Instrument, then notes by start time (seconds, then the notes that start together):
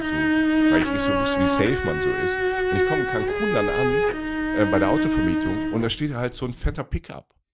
cello
0.00 D#4
0.83 C#4
1.67 F#4
3.28 G#4
4.11 D#4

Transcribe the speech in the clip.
So, weil ich nicht so wusste, wie safe man so ist. Und ich komme in Cancun dann an, äh, bei der Autovermietung, und da steht halt so ein fetter Pickup.